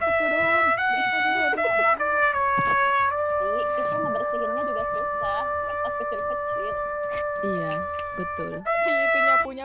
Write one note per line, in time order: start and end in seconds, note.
0.00 0.77 E5
0.77 1.56 F#5
1.56 1.96 E5
1.98 2.33 D5
2.33 3.10 C#5
3.10 8.63 D5
8.65 9.44 E5